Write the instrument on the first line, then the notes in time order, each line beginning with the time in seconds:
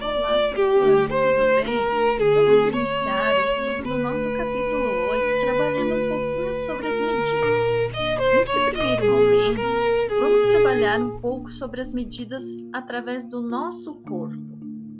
violin
0.00 D5
0.55 G4
1.10 C5
1.66 A#4
2.19 G#4
2.72 C#5
3.84 B4
6.81 A#4
7.93 D#5
8.18 C5
8.46 C#5
8.75 D#5
9.00 G#4
9.56 A#4
10.08 G#4